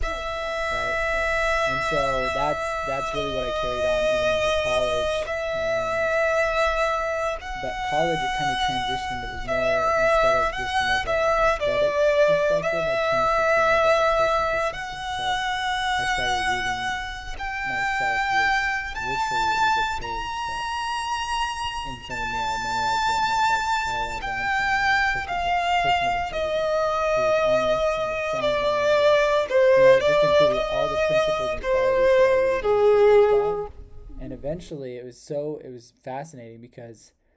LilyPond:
\new Staff \with { instrumentName = "violin" } { \time 4/4 \tempo 4 = 57 e''2. dis''4~ | dis''4 e''2 fis''4~ | fis''4 e''4 fis''8 e''8 d''4 | e''2 fis''2~ |
fis''8 g''4. a''4 ais''4~ | ais''4 a''2 g''4 | f''4 dis''2 d''4 | c''8 d''8 dis''4 c''4 gis'4 | }